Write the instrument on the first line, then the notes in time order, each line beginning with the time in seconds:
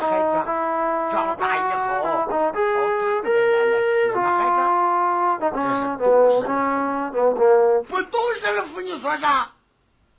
trombone
0.00 D#4
0.45 E4
1.39 F#4
2.03 E4
2.31 D#4
2.54 G#4
3.24 A#4
4.14 F4
5.40 D#4
5.53 C#4
5.98 B3
6.45 C#4
7.12 B3
7.37 A#3